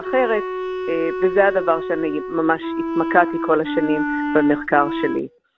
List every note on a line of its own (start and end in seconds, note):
0.00 2.58 F#4
2.58 3.61 E4
3.61 4.65 D4
4.70 5.19 E4